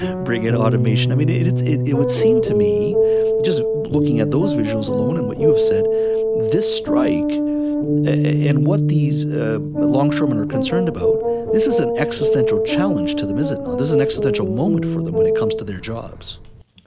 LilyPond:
\new Staff \with { instrumentName = "tuba" } { \time 4/4 \tempo 4 = 123 fis4 b,2. | b8 a8 gis4 a2 | d4 d'8 cis'8 b4 a4~ | a2 d'2 |
d1 | d'4. c'8 ais8 a8 ais8 a8 | ais4 a4 d'4. cis'8 | b8 a8 gis8 fis8 e4 a4 | }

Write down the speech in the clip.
bring in automation. I mean, it, it, it would seem to me, just looking at those visuals alone and what you have said, this strike and what these uh, longshoremen are concerned about, this is an existential challenge to them, is it not? This is an existential moment for them when it comes to their jobs.